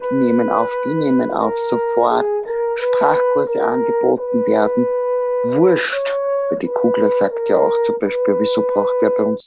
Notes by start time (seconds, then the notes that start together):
0.00 B4
1.39 A#4
2.08 G#4
2.46 A#4
2.78 B4
3.46 A#4
4.17 B4
5.90 C#5
6.62 B4
7.30 A#4
8.02 B4